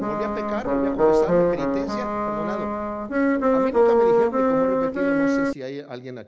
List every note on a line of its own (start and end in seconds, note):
0.00 0.61 G#3
0.64 0.95 C#3
0.97 1.26 D#3
1.26 1.56 F3
1.56 1.86 C#3
1.87 3.09 G#3
3.09 3.39 C#4
3.40 3.71 C4
3.73 4.31 A#3
4.31 4.92 C4
4.94 5.53 C#4